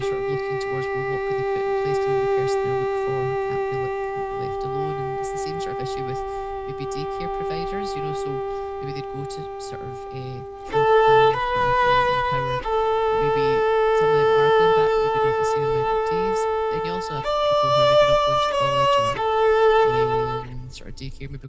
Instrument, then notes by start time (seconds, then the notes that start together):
violin
0.00 G4
10.71 A4
11.33 B4
12.63 A4
17.23 D5
18.51 C#5
19.17 A4